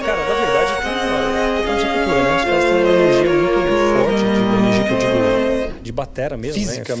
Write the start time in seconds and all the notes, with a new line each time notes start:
0.00 A#3 A#4 C#5 F#5
0.82 C4 G#4 D#5
1.65 C#4 F5
2.07 C#5
2.43 A3 F4 C5
2.84 D#5
3.26 A#3 A#4 C#5
3.69 G#3
4.06 G3 A#3 D#5
4.86 A3 C4 C5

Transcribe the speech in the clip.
Cara, na verdade, tem uma. É pra tocar no Sepultura, né? Os caras têm uma energia muito forte, de energia que eu digo é, de batera mesmo, Física né?